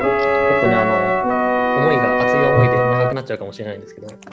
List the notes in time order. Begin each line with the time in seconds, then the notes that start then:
0.00 C#4 G#4 C#5 E5
0.63 F#3 F#4
1.23 B3 B4
1.29 D#5
2.55 B2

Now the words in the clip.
ちょっとね、あの、思いが熱い思いで長くなっちゃうかもしれないんですけど、